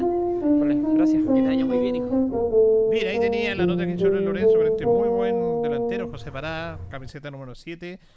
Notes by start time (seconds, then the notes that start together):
0.00 F4
0.41 D4
0.82 D#4
1.27 C4
1.68 B3
2.10 C4
2.32 A#3
2.50 A3
3.13 A#3
3.57 F3
3.99 G3
4.39 A3
4.83 A#3